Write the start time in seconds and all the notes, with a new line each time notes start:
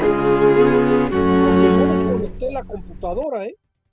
0.00 C#3 G#3 F4 G#4
0.56 B3
1.09 F#2 A3 C#4 F#4